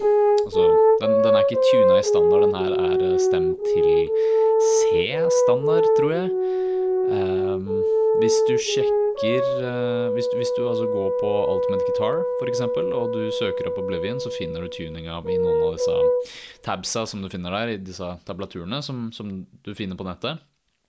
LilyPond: \new Staff \with { instrumentName = "horn" } { \time 4/4 \tempo 4 = 118 gis'4 a'4 cis''4 c''4 | gis'4 fis'2 gis'4 | a'2 b'4 a'4 | fis'2. a'4~ |
a'4 gis'4 cis''4 b'4~ | b'1~ | b'1~ | b'2 ais'4 b'4 | }